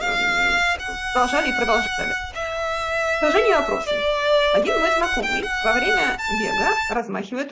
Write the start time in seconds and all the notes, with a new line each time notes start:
0.00 F5
0.79 F#5
2.35 E5
3.86 D5
4.66 E5
5.02 F#5
5.22 G5
5.43 F#5
6.17 A5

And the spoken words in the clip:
э, продолжали и продолжали. Продолжение вопроса. Один мой знакомый во время бега размахивает